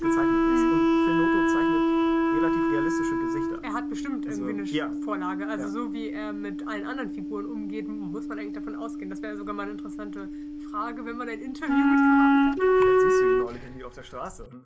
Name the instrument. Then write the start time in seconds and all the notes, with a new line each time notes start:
clarinet
0.00 E4
3.58 D4
11.65 C#4
12.56 F#4